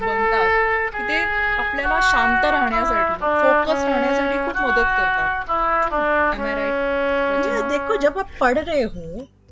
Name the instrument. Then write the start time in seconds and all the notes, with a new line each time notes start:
oboe
0.00 A4
0.93 G#4
1.82 F#4
2.71 E4
3.20 D4
3.66 C#4
4.53 F#4
5.48 E4
5.90 D4
6.36 C#4